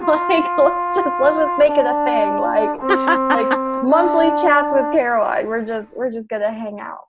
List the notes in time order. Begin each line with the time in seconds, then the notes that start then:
0.00 F4
1.66 D4
2.80 C4
3.88 D4